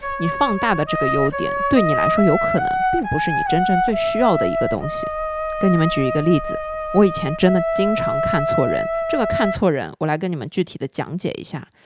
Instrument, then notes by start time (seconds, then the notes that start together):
flute
0.01 C#5
0.86 D#5
1.31 C#5
1.74 D#5
2.16 E5
2.57 F#5
3.03 G#5
3.46 F#5
3.90 E5
4.79 D#5
7.40 E5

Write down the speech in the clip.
你放大的这个优点，对你来说有可能并不是你真正最需要的一个东西。跟你们举一个例子，我以前真的经常看错人。这个看错人，我来跟你们具体的讲解一下。